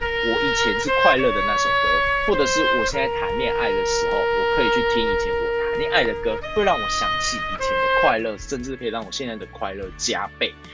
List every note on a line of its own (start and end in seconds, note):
0.00 0.86 A#4
0.86 1.15 C5
1.17 2.32 C#5
2.32 2.91 C5
2.92 6.42 A#4
6.42 7.58 D#5
7.59 8.12 C5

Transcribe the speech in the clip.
我以前是快乐的那首歌，或者是我现在谈恋爱的时候，我可以去听以前我谈恋爱的歌，会让我想起以前的快乐，甚至可以让我现在的快乐加倍，